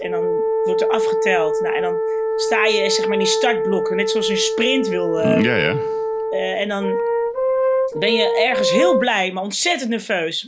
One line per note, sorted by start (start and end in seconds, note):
0.00 6.79 A4
6.79 7.34 A#4
7.34 7.90 C5
7.92 8.49 A#4
8.49 9.06 C5